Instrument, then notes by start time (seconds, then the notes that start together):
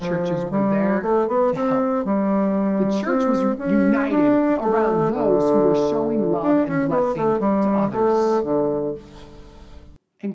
bassoon
0.00 F3
0.50 G3
1.01 A3
1.27 B3
1.55 C4
2.04 G3
3.04 C4
3.58 C#4
4.09 D4
4.61 A3
5.13 D3
6.41 D4
6.67 C#4
6.88 B3
7.16 A3
7.39 G3
7.92 A3
8.43 D3